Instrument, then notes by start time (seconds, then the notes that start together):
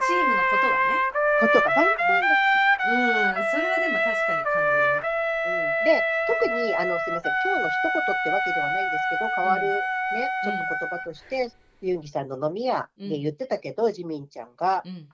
trumpet
0.00 C5
1.14 D5
1.67 E5
1.98 F5
2.22 G5
2.78 F#5
3.35 E5
4.44 D5
5.03 E5
7.23 F#5